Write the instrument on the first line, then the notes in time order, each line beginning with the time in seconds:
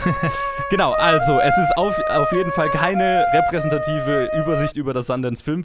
flute
0.00 C#5
0.90 D#5
1.18 F5
1.79 D#5
2.32 C#5
2.93 F5
3.53 D#5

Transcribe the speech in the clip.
genau, also es ist auf, auf jeden Fall keine repräsentative Übersicht über das Sundance Film